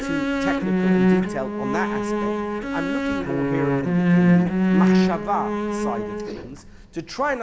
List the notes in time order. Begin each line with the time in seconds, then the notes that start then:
0.00 C#4
0.61 F#3
1.24 G#3
2.62 C#4
3.24 C#3
3.84 F3
4.49 F#3
5.11 G#3